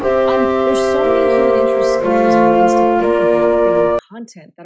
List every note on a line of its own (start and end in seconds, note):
0.00 1.02 C4
0.00 2.00 G4
0.00 3.00 C5
0.00 2.02 E5
1.02 2.02 A#3
2.01 3.01 A3
2.01 3.99 F4
2.01 3.02 F5
3.00 3.99 A#3
3.00 3.99 A#4
3.00 3.99 D5